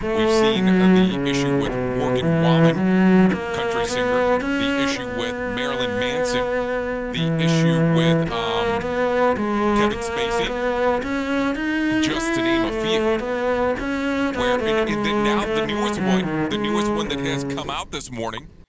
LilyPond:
\new Staff \with { instrumentName = "cello" } { \time 4/4 \tempo 4 = 109 a4 fis4 cis4 b,4 | e4 fis4 ais4 b4 | cis'4 b2.~ | b4 e2 ais4 |
b4 gis4 ais4 b4 | cis'4 dis'4 e'4 a4 | b4 cis'4 b8 a8 gis4 | a8 gis8 fis8 dis8 gis4 cis4 | }